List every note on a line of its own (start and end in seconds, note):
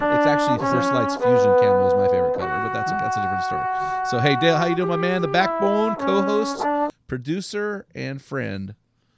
0.00 0.58 D4
0.61 1.19 C#4
1.19 2.39 B3
2.39 4.79 F#4
4.79 5.39 G4
5.39 5.98 E4
5.98 6.58 C#4
6.62 6.90 D4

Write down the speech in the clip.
it's actually Is First that- Light's fusion camo is my favorite color. But that's a, Oh. that's a different story. So hey, Dale, how you doing, my man? The backbone co-host, producer, and friend.